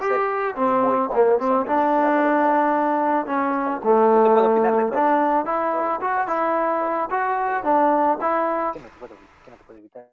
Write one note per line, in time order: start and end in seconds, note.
0.00 0.55 G4
0.55 1.09 C4
1.14 1.39 A#3
1.39 1.66 C4
1.66 3.26 D4
3.26 3.80 C#4
3.83 4.92 A3
4.93 5.45 D4
5.45 6.00 E4
6.00 6.27 F#4
6.27 7.09 E4
7.10 7.63 F#4
7.63 8.18 D4
8.21 8.75 E4